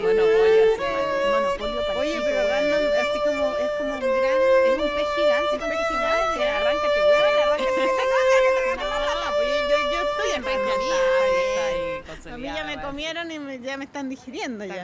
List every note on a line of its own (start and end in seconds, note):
0.00 0.78 A4
0.78 1.58 C#5
1.60 4.00 D5
4.00 4.78 C5
4.78 5.58 D5
5.60 6.38 E5
6.38 7.57 D5
7.57 8.77 C5
8.79 10.39 D5
10.42 12.02 C5